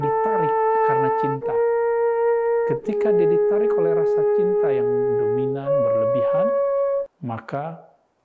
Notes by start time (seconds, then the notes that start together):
0.00 A4
1.41 A#4
2.83 G#4
5.63 C#5